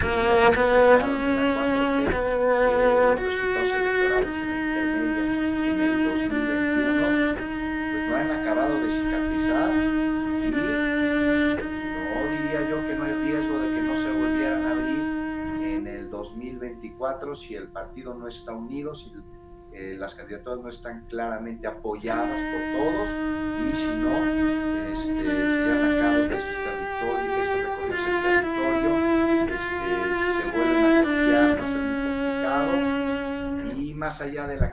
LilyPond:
\new Staff \with { instrumentName = "cello" } { \time 4/4 \tempo 4 = 57 ais8 b8 cis'4 b4 fis'4 | dis'2 d'4 dis'4~ | dis'2 d'4 dis'4~ | dis'2. f'4~ |
f'1~ | f'4 dis'2. | d'4 g'4. f'8 e'4 | f'4 e'8 d'8 cis'2 | }